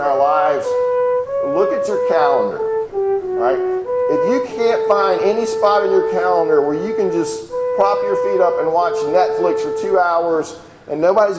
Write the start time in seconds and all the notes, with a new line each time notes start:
0.00 C#5
0.63 B4
1.26 C#5
1.89 B4
2.56 A4
2.92 G4
3.21 F#4
3.84 B4
4.49 A4
7.49 B4
8.78 A4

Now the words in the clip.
our lives. Look at your calendar, right? if you can't find any spot in your calendar where you can just prop your feet up and watch Netflix for two hours and nobody's